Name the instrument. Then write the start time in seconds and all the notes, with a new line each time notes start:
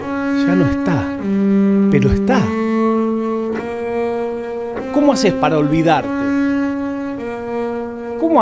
double bass
0.00 C#4
1.19 G3
2.37 A3
3.57 A#3
4.78 C4
5.99 C#4
7.17 A#3